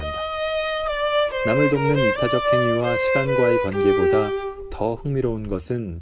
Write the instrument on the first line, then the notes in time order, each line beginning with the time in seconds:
violin
0.00 D#5
0.87 D5
1.30 C5
1.75 A#4
1.94 C5
2.15 D5
2.84 C5
3.26 B4
3.72 G4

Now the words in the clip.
한다. 남을 돕는 이타적 행위와 시간과의 관계보다 더 흥미로운 것은